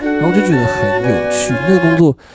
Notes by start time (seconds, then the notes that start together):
0.00 D4 F#4 A4 F#5
0.28 B4
0.50 C#4 C#5 A5
1.00 B3 D5 G#5
1.49 C#4 F4 C#5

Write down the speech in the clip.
然后我就觉得很有趣。那个工作，